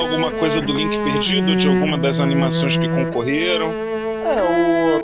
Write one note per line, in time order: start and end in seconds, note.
0.00 0.30 B3
0.30 0.61 A3
0.64 1.25 G#3
1.25 1.88 F#3
1.88 3.12 E3
3.12 4.38 A3
4.39 5.01 E4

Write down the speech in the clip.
alguma coisa do Link Perdido ou de alguma das animações que concorreram? É, o,